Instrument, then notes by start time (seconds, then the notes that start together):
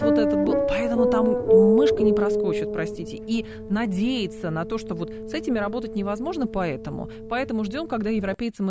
tuba
0.00 D4
0.49 C#4
0.95 B3
1.46 A3
1.97 G#3
2.94 A3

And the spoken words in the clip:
вот этот был. Поэтому там мышка не проскочит, простите. И надеяться на то, что вот с этими работать невозможно, поэтому. Поэтому ждем, когда европейцам